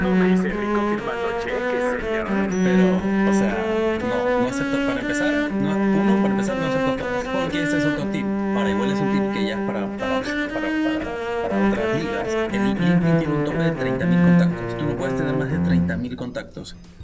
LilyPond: \new Staff \with { instrumentName = "cello" } { \time 4/4 \tempo 4 = 120 fis4 gis4 ais4 b4 | a8 g8 fis4 g4 a4 | b4 cis'4 d'4 g4~ | g4 c'4 b8 c'8 d'4 |
g1 | c'8 d'8 dis'4 ais4 g8 a8 | ais8 a8 g8 f8 e8 d8 e8 c8 | f4 ais,4 c4 f,4 | }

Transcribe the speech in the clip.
No me hice rico firmando cheques, señor. Pero, o sea, no, no acepto. Para empezar, no, uno, para empezar, no acepto todas. Porque ese es otro tip. Ahora, igual es un tip que ya es para, para, para, para, para otras ligas. En LinkedIn tiene un tope de 30.000 contactos. Tú no puedes tener más de 30.000 contactos.